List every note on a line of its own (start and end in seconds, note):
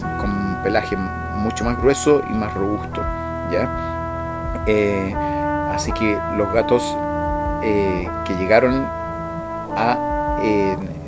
0.01 2.91 F#4
2.91 5.11 E4
5.12 5.85 D4
5.89 6.58 E4
6.58 8.04 D4
8.06 9.69 E4
9.69 10.78 D4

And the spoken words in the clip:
con un pelaje mucho más grueso y más robusto. ¿ya? Eh, así que los gatos eh, que llegaron a